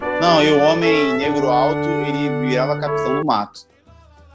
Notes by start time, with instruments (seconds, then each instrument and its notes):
0.00 tuba B3, trombone D4, horn F#4, trumpet D5
0.22 horn G4
0.40 tuba F#3, horn A4
0.81 tuba A3, trombone C#4, trumpet E5
1.19 tuba D3, trombone D4, trumpet F#5
2.84 tuba A3, trombone E4, trumpet C#5
3.05 horn G4